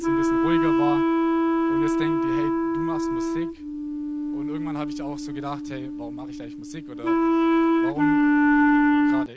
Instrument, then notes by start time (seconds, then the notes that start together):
clarinet
0.00 E4
3.53 D4
7.03 E4
7.95 D4